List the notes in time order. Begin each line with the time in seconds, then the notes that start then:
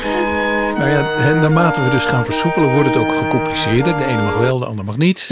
0.00 G#3 D#4 B4 G#5
0.75 D#3 A#4 F#5
1.50 A#3 D4 F5
2.26 D#4 G5
3.00 D#3
3.76 A#3 D4 F5
4.14 G#4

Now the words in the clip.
Nou ja, naarmate we dus gaan versoepelen, wordt het ook gecompliceerder. De ene mag wel, de ander mag niet.